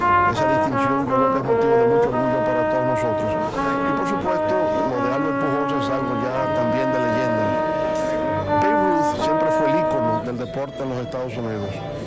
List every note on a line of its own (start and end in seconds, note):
0.00 0.34 F4
0.35 0.71 D#4
0.71 1.06 C#4
1.08 1.43 C4
1.44 2.11 A#3
2.11 3.52 D#4
3.54 4.24 C#4
4.24 4.93 D#4
4.93 6.34 C#4
6.34 8.45 D#4
8.46 9.16 D4
9.20 10.22 D#4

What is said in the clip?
esa distinción, yo creo que es motivo de mucho orgullo para todos nosotros. Y por supuesto, lo de Albert Pujols es algo ya también de leyenda. Babe Ruth siempre fue el ícono del deporte en los Estados Unidos.